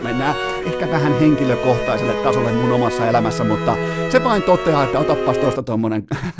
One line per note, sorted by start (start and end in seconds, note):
0.00 0.62 A#3
0.00 1.86 F#4
0.00 0.62 C#5
0.00 0.62 F#5
0.62 1.24 B3
0.62 4.33 B4
0.62 3.09 D#5
1.24 1.86 A3
1.87 2.49 G#3
1.87 2.47 G#4
2.47 3.11 B3
2.47 2.78 A4
2.80 3.11 F#4
3.09 4.35 E3
3.09 4.34 G#4
3.09 4.94 E5
4.34 4.97 A#3
4.34 5.56 F#4
4.34 4.96 C#5
4.96 5.56 C4
4.96 5.56 G#4
4.96 5.56 D#5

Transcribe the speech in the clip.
mennään ehkä vähän henkilökohtaiselle tasolle mun omassa elämässä, mutta se vain toteaa, että otappas tuosta tuommoinen